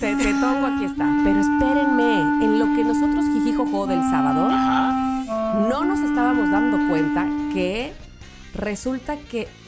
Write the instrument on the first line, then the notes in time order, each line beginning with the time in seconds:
clarinet
0.00 C#4
0.95 D4
3.82 C4
5.26 A3
5.77 D4